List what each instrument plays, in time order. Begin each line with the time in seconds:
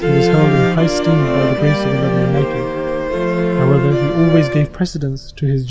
0.00 cello F3, viola F4, violin A4 F5
0.38 viola D#4, violin G4
0.76 cello A#3, viola D4, violin F4 D5
1.15 cello A3, viola C4
1.56 cello G3, viola A#3, violin G4
1.96 cello F3
2.34 cello D#3, violin C5
3.09 cello F3, viola A3, violin F4
3.89 cello A#2, viola F3, violin D5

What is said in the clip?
he was held in high esteem by the grace of Allah the Almighty. However, he always gave precedence to his